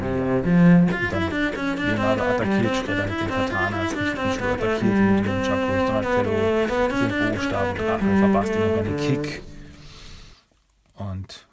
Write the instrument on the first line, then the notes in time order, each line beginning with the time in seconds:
cello
0.00 C3
0.44 F3
0.91 F4
1.12 E4
1.31 D4
1.55 C#4
1.77 D4
1.97 C4
2.18 B3
2.44 G3
2.63 C4
2.86 D4
3.08 E4
3.29 C4
3.50 F4
3.72 E4
3.94 D4
4.16 C4
4.39 B3
4.58 A3
4.81 G3
5.27 C4
6.03 B3
6.24 A3
6.68 B3
6.90 C#4
7.10 D4
7.36 C#4
7.53 B3
7.77 A3
8.00 G3
8.42 A3
8.87 D3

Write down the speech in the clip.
mir. Und dann Leonardo attackiert Shredder mit den Katanas, Michelangelo attackiert ihn mit den Nunchakos, Donatello mit dem Bostab und Raphael verpasst ihn noch einen Kick. Und